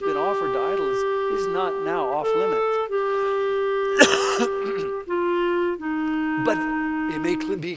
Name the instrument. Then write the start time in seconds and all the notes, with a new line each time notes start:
clarinet
0.00 G4
2.20 A4
2.88 G4
5.06 F4
5.77 D#4